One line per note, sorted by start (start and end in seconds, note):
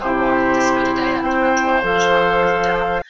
0.00 1.21 C3
0.00 1.82 E4
0.00 1.23 G4
0.00 1.20 C5
1.21 1.81 C4
1.21 3.02 C5
1.21 1.81 G5
1.82 3.02 F3
1.82 3.02 A4
1.82 3.02 F5